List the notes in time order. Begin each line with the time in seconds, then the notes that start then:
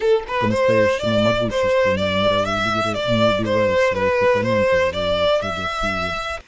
0.00 A4
0.27 B4
0.50 C5
0.99 D5
1.50 C5
1.97 D5
2.45 E5
2.94 D5
3.45 C5
3.94 B4
4.43 C5
4.92 D5
5.41 E5